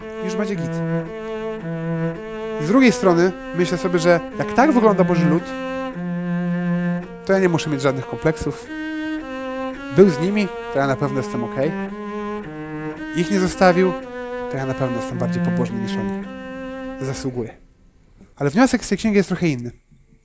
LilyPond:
\new Staff \with { instrumentName = "cello" } { \time 4/4 \tempo 4 = 111 a4 e4 a4 e4 | a4 b4 c'2 | gis8 g8 f4 c'4 f4~ | f4 ais2. |
dis'4 c'4 cis'8 b8 ais4 | gis4. g8 gis4 dis4 | dis'4 c'4 b4 c'4 | f4 g4 c'2 | }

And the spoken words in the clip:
i już będzie git. Z drugiej strony myślę sobie, że jak tak wygląda Boży lud, to ja nie muszę mieć żadnych kompleksów. Był z nimi, to ja na pewno jestem ok. Ich nie zostawił, to ja na pewno jestem bardziej pobożny niż oni. Zasługuję. Ale wniosek z tej księgi jest trochę inny.